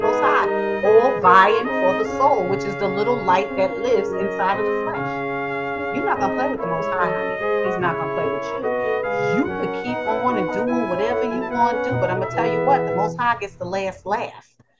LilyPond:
<<
  \new Staff \with { instrumentName = "trumpet" } { \time 4/4 \tempo 4 = 146 gis'4 dis''2 cis''4 | dis''4 f''2.~ | f''2 dis''2 | f''2. dis''4 |
cis''4 dis''2 cis''4~ | cis''4 dis''4 f''4 fis''4~ | fis''2 gis''4 fis''8 gis''16 a''16 | fis''4.~ fis''16 e''2~ e''16 | }
  \new Staff \with { instrumentName = "horn" } { \time 4/4 dis'4 ais'4 b'4 ais'4 | gis'1~ | gis'4 ais'2 gis'4~ | gis'1 |
cis''2 c''4 gis'4~ | gis'8 ais'8 b'2 ais'4 | b'2~ b'8 cis''4 a'8 | b'4. a'8 gis'2 | }
  \new Staff \with { instrumentName = "trombone" } { \time 4/4 b4 dis'4 gis'4 f'4 | dis'4 cis'2.~ | cis'2. c'4 | cis'2. dis'4 |
e'4 a'4 gis'8 fis'8 e'4~ | e'4 fis'4 gis'4 cis'4 | dis'8 e'8 fis'8 dis'8 e'2~ | e'8 cis'8 dis'4 b2 | }
  \new Staff \with { instrumentName = "tuba" } { \time 4/4 gis4 g4 gis4 ais4 | c'4 cis'4 cis2 | cis'8 c'8 ais8 gis8 fis4 gis4 | cis2 cis'4 c'4 |
ais8 gis8 fis4 gis4 cis4 | cis'4 b8 a8 gis4 fis4 | b8 cis'8 dis'8 b8 e'8 cis'8 a8 fis8 | b4 b,4 e2 | }
>>